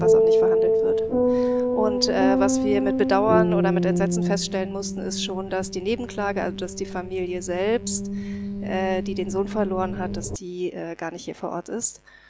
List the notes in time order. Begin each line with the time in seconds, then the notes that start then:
0.00 A3
1.11 B3
2.18 C4
3.28 F3
4.36 G3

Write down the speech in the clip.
was auch nicht verhandelt wird. Und äh, was wir mit Bedauern oder mit Entsetzen feststellen mussten, ist schon, dass die Nebenklage, also dass die Familie selbst, äh, die den Sohn verloren hat, dass die äh, gar nicht hier vor Ort ist